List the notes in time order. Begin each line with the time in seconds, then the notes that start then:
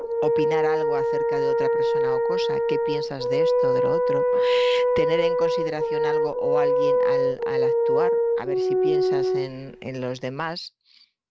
0.00 A#4
3.19 B4
5.78 A#4
6.32 B4
7.38 A#4
8.44 F#4